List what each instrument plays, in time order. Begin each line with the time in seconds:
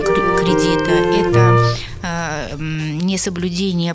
0.00 tuba G3, viola G4, flute A#4, oboe D5
0.21 tuba F3
0.45 tuba D#3, oboe C5
0.86 tuba F3, viola F4, flute A4
1.31 tuba A#2, flute A#4, oboe D5